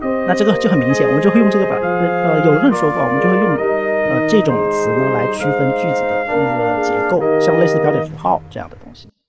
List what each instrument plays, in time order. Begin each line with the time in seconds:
0.00 tuba C4, trombone G4, horn C5, trumpet D#5
0.46 tuba A#3
0.88 tuba G#3, trombone G#4
1.35 tuba G3
1.81 tuba F3, trumpet F5
2.69 tuba A#3, trombone F4, horn A#4, trumpet D5
3.13 tuba G#3
3.57 tuba G3, trombone D#4, trumpet D#5
4.05 tuba D#3
4.48 tuba G#3, horn G#4, trumpet C5
4.92 tuba G3
5.38 tuba G#3, horn C5, trumpet F5
6.26 tuba A#3, trombone D4, horn A#4
6.73 horn G#4
7.16 tuba D#3, trombone A#3, horn G4, trumpet D#5